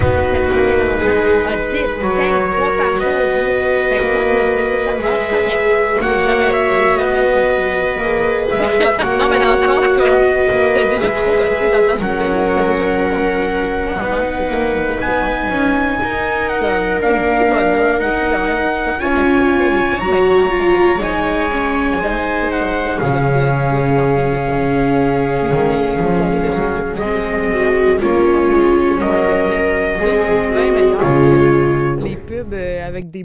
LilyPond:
<<
  \new Staff \with { instrumentName = "trumpet" } { \time 4/4 \tempo 4 = 60 b'2 cis''4 dis''4~ | dis''4 e''4 fis''8 e''8 dis''4~ | dis''8 e''8 fis''4 dis''4 e''4 | fis''2. gis''4~ |
gis''8 fis''8 f''4 fis''4 gis''4 | ais''4 gis''4. fis''8 f''4~ | f''2. dis''4 | cis''4 dis''2 cis''4 | }
  \new Staff \with { instrumentName = "viola" } { \time 4/4 fis'4 gis'8 b'4 ais'8 b'4~ | b'2 cis''4 b'4~ | b'4 cis''4 b'2 | ais'2 b'2 |
ais'2. cis''4~ | cis''2 c''4 gis'4~ | gis'2.~ gis'8 fis'8 | f'4 ais'4 gis'8 fis'8 f'4 | }
  \new Staff \with { instrumentName = "viola" } { \time 4/4 dis'2 fis'2~ | fis'4 gis'4 fis'2 | gis'4 fis'2 gis'4 | cis'2 dis'2~ |
dis'4 d'4 dis'4 f'4 | fis'8 f'8 dis'8 cis'8 dis'4 cis'4~ | cis'2. c'4 | cis'2 c'4 gis4 | }
  \new Staff \with { instrumentName = "double bass" } { \time 4/4 b8 ais8 gis4 fis4 b4 | ais4 gis4 ais4 b4 | ais8 gis8 ais4 b8 ais8 gis4 | fis2 b8 ais8 b8 cis'8 |
dis'4 ais4 dis'4 cis'4 | fis4 gis2 cis4~ | cis4. dis8 f8 fis8 gis4 | ais8 gis8 fis4 gis4 cis4 | }
>>